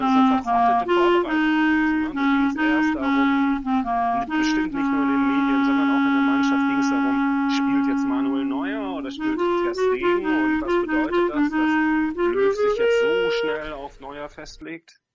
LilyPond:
\new Staff \with { instrumentName = "clarinet" } { \time 4/4 \tempo 4 = 141 c'4 ais4 f'4 dis'4~ | dis'4 cis'4 dis'4 cis'4~ | cis'8 c'8 ais4 dis'4 cis'4~ | cis'1~ |
cis'1~ | cis'4. dis'8 f'4 fis'8 f'8 | dis'4 f'8 dis'8 f'8 d'8 dis'4~ | dis'8 f'8 g'8 gis'8 ais'2 | }